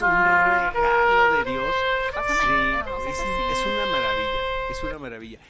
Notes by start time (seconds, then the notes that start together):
0.00 F4
0.74 A#4
1.45 C5
2.12 D5
2.86 C5